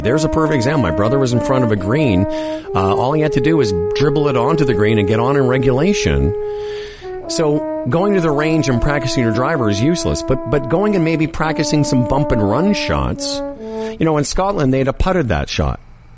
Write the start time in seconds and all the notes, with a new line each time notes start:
0.01 D#4
1.30 D4
1.75 D#4
2.64 G4
3.07 G#4
7.01 F#4
7.24 E4
7.47 D#4
7.87 E4
11.40 D4
13.14 C#4
13.55 A3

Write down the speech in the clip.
There's a perfect example. My brother was in front of a green. Uh, all he had to do was dribble it onto the green and get on in regulation. So going to the range and practicing your driver is useless. But but going and maybe practicing some bump and run shots. You know, in Scotland they'd have putted that shot.